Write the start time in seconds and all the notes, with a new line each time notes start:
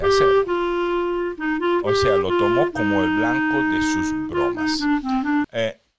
0.01 G4
0.45 F4
1.37 D#4
1.59 F4
1.83 G4
2.26 F4
2.72 D#4
4.31 F4
4.54 D#4
4.77 D4
5.01 C4
5.22 D4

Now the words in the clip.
hacerlo. O sea, lo tomó como el blanco de sus bromas. Eh,